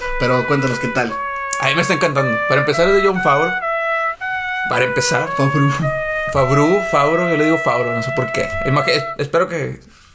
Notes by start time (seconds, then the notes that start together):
0.00 B4
1.08 C#5
2.15 D5
2.72 E5
3.14 F#5
3.61 E5
4.19 F#5
4.72 B4
5.25 C#5
5.81 D#5
6.35 E5